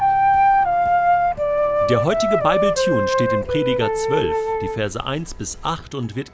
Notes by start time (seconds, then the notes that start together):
0.00 G5
0.65 F5
1.37 D5
2.07 E5
2.40 D5
2.75 C5
3.46 B4
3.79 A4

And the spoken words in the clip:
Der heutige Bible Tune steht in Prediger 12, die Verse 1 bis 8 und wird